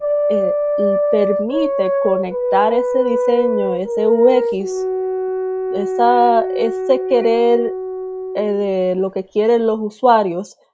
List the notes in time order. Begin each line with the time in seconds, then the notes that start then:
0.00 D5
1.49 C#5
2.30 B4
3.84 A#4
4.59 F#4